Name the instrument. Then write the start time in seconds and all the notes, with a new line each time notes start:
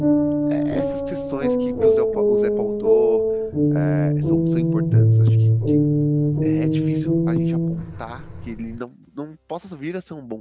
tuba
0.00 D4
0.74 C#4
1.41 B3
1.78 A3
2.13 G#3
2.83 A3
3.53 D3
4.24 E3
4.90 A2
5.64 D3
6.36 D#3
7.04 E3